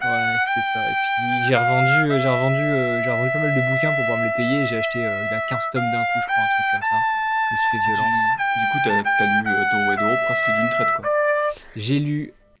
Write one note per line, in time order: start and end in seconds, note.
0.00 0.46 F#5
0.46 1.51 G5
1.54 2.06 F5
2.09 5.75 E5
5.75 6.28 F5
6.28 6.81 G5
6.81 8.38 A5
8.38 8.89 G5
8.89 9.02 A5
9.04 9.44 G5
9.44 9.96 F#5
9.96 11.02 E5
11.03 11.56 D5